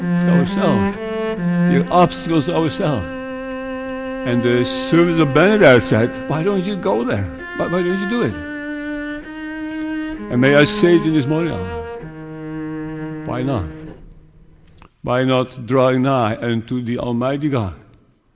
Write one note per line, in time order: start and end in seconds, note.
0.00 0.46 F3
0.47 0.94 G3
0.94 1.37 A3
1.37 1.83 F3
1.85 7.38 C4
7.38 8.30 F4
8.30 9.22 D4
9.24 10.16 D#4
10.17 11.08 G#3
11.08 12.00 A#3
12.02 13.87 D#3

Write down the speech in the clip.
for ourselves. We are obstacles ourselves. And the service of Benedict said, Why don't you go there? Why, why don't you do it? And may I say it in this morning hour? Why not? Why not drawing nigh unto the Almighty God